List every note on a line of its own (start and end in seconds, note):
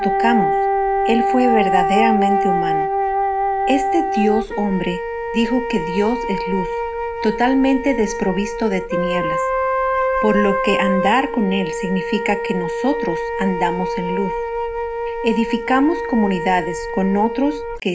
0.00 4.44 G4
4.49 8.89 A#4
8.89 11.11 C5
11.11 17.78 A#4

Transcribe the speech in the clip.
tocamos. Él fue verdaderamente humano. Este Dios hombre dijo que Dios es luz, totalmente desprovisto de tinieblas, por lo que andar con Él significa que nosotros andamos en luz. Edificamos comunidades con otros que